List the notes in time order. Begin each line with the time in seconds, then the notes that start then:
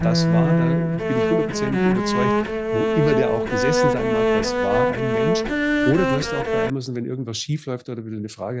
0.00 E3
0.98 A3
1.52 G#3
1.73 F#3
1.95 G#3
2.46 A3
3.50 B3
3.97 A3
4.43 B3
4.95 A3
5.48 D4
5.95 C4
6.22 A#3
6.45 A3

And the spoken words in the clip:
Das war, da bin ich 100 Prozent überzeugt, wo immer der auch gesessen sein mag, das war ein Mensch. Oder du hast auch bei Amazon, wenn irgendwas schief läuft oder wenn du eine Frage